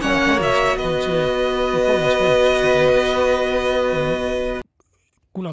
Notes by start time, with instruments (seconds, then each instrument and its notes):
0.00 cello A#3, viola C#4, violin C#5 F#5
0.39 viola F#4, violin E5
0.76 cello B3, violin B4 D#5